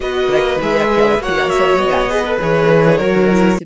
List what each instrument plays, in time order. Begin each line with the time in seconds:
0.00 cello B3, viola F#4, violin B4 D#5
0.28 cello A#3
0.61 cello G#3, viola G#4, violin E5
1.19 cello A#3, viola F#4, violin C#5 F#5
1.49 violin E5
1.77 cello B3, violin D#5
2.09 viola G#4, violin B4
2.26 viola A4
2.40 cello E3, viola G#4, violin C#5
2.97 cello F#3, viola F#4, violin A#4
3.30 viola E4